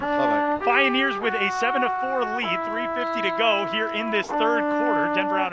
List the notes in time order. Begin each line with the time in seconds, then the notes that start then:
0.00 D4
0.60 G4
1.22 F#4
2.43 E4
4.31 D4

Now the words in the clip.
Bye bye. Pioneers with a 7 to 4 lead, 350 to go here in this third quarter. Denver out